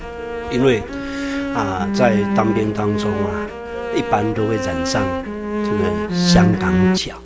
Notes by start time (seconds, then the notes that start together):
0.00 A#3
0.88 C#4
1.77 G3
2.62 G#3
3.48 A#3
4.37 C4
5.24 G#3
6.09 F3
6.55 F#3